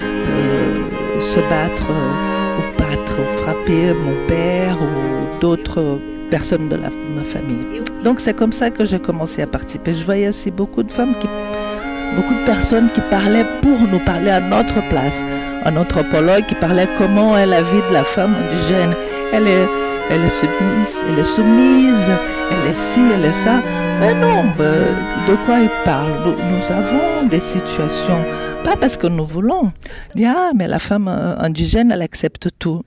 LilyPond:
<<
  \new Staff \with { instrumentName = "violin" } { \time 4/4 \tempo 4 = 66 gis'4 c''4 cis''4 c''4 | ais'2 gis'2~ | gis'1 | dis''4 f''4 fis''4 f''4~ |
f''4. fis''8 gis''4 fis''4~ | fis''4 f''2 dis''4 | fis''4 f''8 fis''8 gis''4 fis''4 | f''8 dis''8 f''4 dis''2 | }
  \new Staff \with { instrumentName = "violin" } { \time 4/4 dis'4 gis'4 ais'4 gis'4~ | gis'4 g'4 dis'2~ | dis'1 | gis'1~ |
gis'2. cis''4 | dis''4 cis''4 b'4 ais'4 | dis''8 cis''8 b'2 ais'4~ | ais'4. gis'8 fis'2 | }
  \new Staff \with { instrumentName = "viola" } { \time 4/4 c'4 dis'2. | f'4 dis'4 c'2~ | c'1~ | c'4 cis'4 dis'4 cis'4~ |
cis'2 dis'4 ais'4 | gis'2. fis'8 f'8 | dis'2 d'4 dis'4~ | dis'4 d'4 ais2 | }
  \new Staff \with { instrumentName = "cello" } { \time 4/4 gis,4 gis4 g4 gis4 | cis4 dis4 gis,2~ | gis,1 | gis4 ais4 c'4 cis'4 |
cis4 cis'4 c'4 ais4 | c'4 cis'4 d'4 dis'8 cis'8 | b8 ais8 gis8 g8 f4 fis8 gis8 | ais4 ais,4 dis2 | }
>>